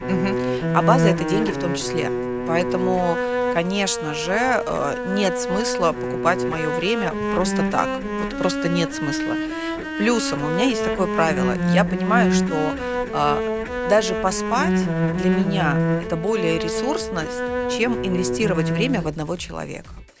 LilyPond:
\new Staff \with { instrumentName = "cello" } { \time 4/4 \tempo 4 = 101 b,4 e4 dis8 cis8 b,4~ | b,4 b4 ais2 | b2 b,4 b8 ais8 | gis8 g8 c'8 gis8 cis'4 dis'4 |
e'8 dis'8 cis'8 b8 a8 gis8 fis8 f8 | fis4 cis'8 b8 a4 b8 a8 | gis8 fis8 e8 fis8 e4 a4~ | a4 b4 b,4 e4 | }